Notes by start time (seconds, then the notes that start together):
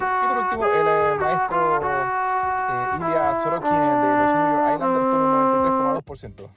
0.00 F#4
0.61 G#4
1.19 F#4
1.51 F4
1.81 F#4
3.00 E4
3.61 D4
4.79 C4